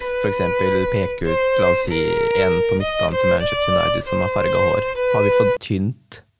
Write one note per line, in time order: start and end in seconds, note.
0.00 1.21 B4
1.25 1.87 C5
1.89 2.79 A#4
2.79 3.10 D#5
3.11 3.39 C5
3.39 4.01 D5
4.05 4.95 C5
4.95 5.57 B4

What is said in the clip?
f.eks. peke ut la oss si, en på midtbanen til Manchester United som har farga hår? Har vi fått tynt